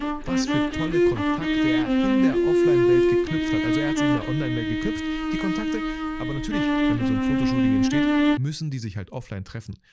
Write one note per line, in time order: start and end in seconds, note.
0.00 0.22 D4
0.27 0.47 C4
0.47 0.70 D4
0.72 0.91 D#4
0.91 1.15 F4
1.17 1.40 D4
1.40 1.85 D#4
1.85 2.31 C4
2.33 3.26 F4
3.27 3.95 D#4
3.95 4.19 D4
4.22 6.51 D#4
6.51 6.97 D4
6.98 7.91 C4
7.91 8.37 D4